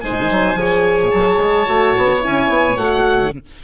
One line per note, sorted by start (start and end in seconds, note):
0.00 0.30 G#3
0.00 0.57 D#4
0.00 0.59 C5
0.00 1.10 G#5
0.30 0.54 F#3
0.54 1.09 F3
0.54 1.66 G#4
0.54 3.32 C#5
1.10 1.38 F#3
1.10 2.20 A5
1.38 1.66 G#3
1.66 1.95 A3
1.66 2.19 F#4
1.97 2.24 B3
2.19 2.49 C#4
2.19 2.74 E4
2.19 2.76 G#5
2.49 2.76 B3
2.76 3.31 A3
2.76 3.31 F#4
2.76 3.32 F#5